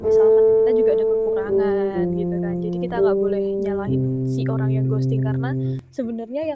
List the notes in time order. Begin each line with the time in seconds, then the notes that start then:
0.01 A3
1.47 G3
1.93 F3
2.95 G3
3.87 C3